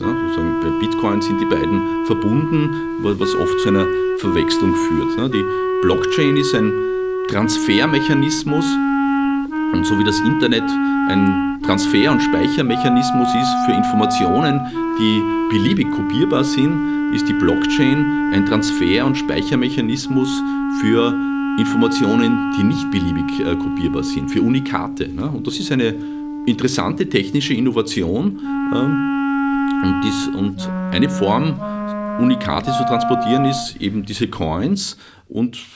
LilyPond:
\new Staff \with { instrumentName = "clarinet" } { \time 4/4 \tempo 4 = 57 e'2. fis'4 | e'4 fis'2 dis'4 | cis'4 dis'4 cis'4 d'4 | b2 e'4 d'4~ |
d'2. cis'4~ | cis'1 | d'2. cis'4~ | cis'4 fis4 gis4 ais4 | }